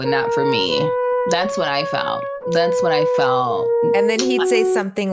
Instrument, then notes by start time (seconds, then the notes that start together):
horn
0.03 A#4
0.69 B4
1.38 C#5
2.41 B4
3.46 A#4
4.15 F#4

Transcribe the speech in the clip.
and not for me. That's what I felt. That's what I felt. And then he'd say something